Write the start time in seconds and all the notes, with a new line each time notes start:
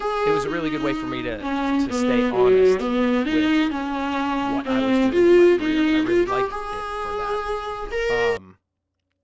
0.00 G#4
0.46 D#4
1.41 C#4
1.89 B3
2.33 F#3
2.79 B3
3.25 D#4
3.70 C#4
4.65 C4
5.12 F4
5.59 D#4
6.07 F4
6.26 G4
6.51 G#4
7.91 A#4